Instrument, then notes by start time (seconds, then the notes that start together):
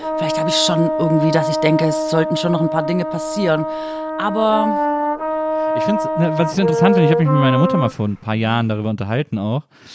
trombone
0.00 D#4
4.50 D4
5.18 D#4
6.58 A#3
7.24 C4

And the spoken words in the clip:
vielleicht habe ich schon irgendwie, dass ich denke, es sollten schon noch ein paar Dinge passieren. Aber Ich finde ne, was ich so interessant finde, ich habe mich mit meiner Mutter mal vor ein paar Jahren darüber unterhalten auch.